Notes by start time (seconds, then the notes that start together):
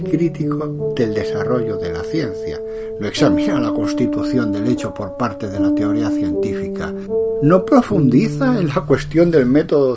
0.00 F#3
0.39 D3
0.78 A3
3.17 D4
4.75 C#4
5.55 D4
6.32 G3
7.08 A3
7.90 D3